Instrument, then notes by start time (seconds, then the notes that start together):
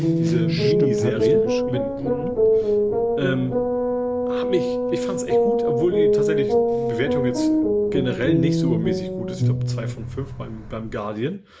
tuba
0.00 E3
0.57 G#3
1.18 A3
1.45 B3
1.72 C#4
2.05 B3
2.36 A3
2.62 G#3
2.92 A#3
3.21 F#3
3.51 B3
5.28 A#3
5.90 G#3
6.49 A#3
7.05 B3
7.34 D#4
7.63 G#3
7.93 F#3
8.24 E3
8.83 F#3
9.39 B2